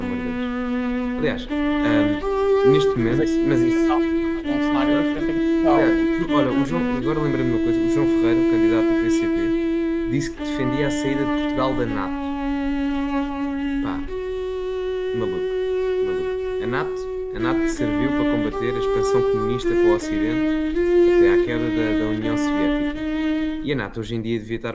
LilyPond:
\new Staff \with { instrumentName = "viola" } { \time 4/4 \tempo 4 = 81 b2 d'4 g'4 | e'2 d'4 e'4~ | e'8 d'16 cis'16 b8 e'2~ e'8~ | e'2 d'2 |
cis'2. fis'4~ | fis'2.~ fis'8 e'8 | d'4 g'4. f'8 dis'4 | f'4 dis'4 d'4 dis'4 | }